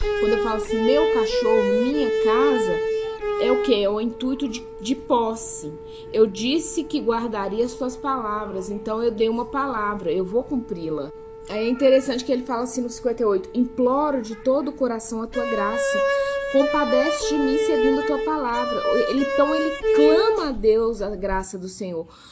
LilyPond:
\new Staff \with { instrumentName = "violin" } { \time 4/4 \tempo 4 = 94 gis'4 a'4 b'4 a'4~ | a'4 gis'4 a'2~ | a'1~ | a'1~ |
a'1~ | a'1 | cis''2 d''4 a'4~ | a'4 d''4 cis''4 a'4 | }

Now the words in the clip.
Quando eu falo assim, meu cachorro, minha casa, é o que? É o intuito de, de posse. Eu disse que guardaria as suas palavras, então eu dei uma palavra, eu vou cumpri-la. É interessante que ele fala assim no 58: Imploro de todo o coração a tua graça, compadece de mim segundo a tua palavra. Ele, então ele clama a Deus a graça do Senhor.